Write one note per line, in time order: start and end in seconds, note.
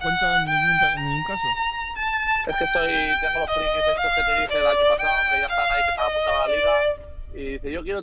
0.00 0.46 F#5
0.46 0.96 G5
0.96 1.95 A#5
1.95 2.45 A5
2.49 3.47 G5
3.47 3.97 D#5
3.97 4.47 F5
4.49 4.98 D5
4.98 5.48 G5
5.49 5.97 F5
5.97 6.47 D#5
6.47 6.97 D5